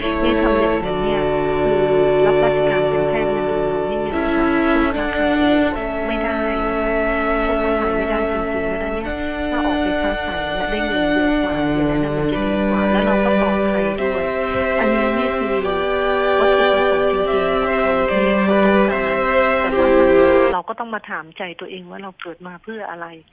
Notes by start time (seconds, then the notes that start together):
0.00 A3 E4 A4 C#5
0.81 D3 F#4 D5
4.11 C#4 E4 E5
4.92 D4 F#5
5.74 A3 C#4 E5
9.03 D4 F#5
11.52 D3
12.31 G3 B4 D5
13.15 G4
13.97 C4 C5 E5
15.62 B3 D5 G5
17.24 C4 E5
17.66 C5
18.08 G3 D5
18.48 B4
18.89 C4 C5 E5
19.70 E4 G4 C5
20.16 A#3